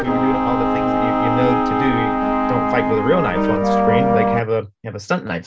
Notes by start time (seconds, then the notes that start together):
0.00 G#2 C4 D#4 G#4
2.21 G#3
3.30 G3 D#4 A#4
3.60 A#3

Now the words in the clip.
We were doing all the things that you you know to do. Don't fight with a real knife on screen. Like have a have a stunt knife.